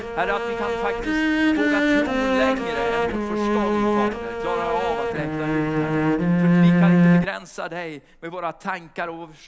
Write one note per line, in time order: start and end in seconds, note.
0.00 1.03 A#3
1.03 1.55 D#4
1.55 2.05 D4
2.05 2.57 C4
2.57 3.08 A#3
3.11 4.11 G#3
4.11 5.15 A#3
5.17 6.19 D#3
6.19 7.22 F3